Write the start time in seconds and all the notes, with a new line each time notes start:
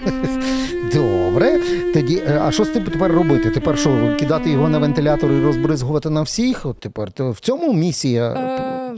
0.00 C4
0.68 F4
2.15 D#4
2.88 E4
3.60 D4
4.32 B3
5.07 E4